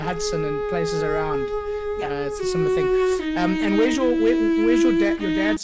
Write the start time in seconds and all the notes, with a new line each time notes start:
0.00 G#4
2.39 F#4
3.19 D#4
3.98 E4
5.20 D#4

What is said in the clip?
Hudson and places around. Yeah. uh, it's a similar thing. Um, and where's your where, where's your dad your dad's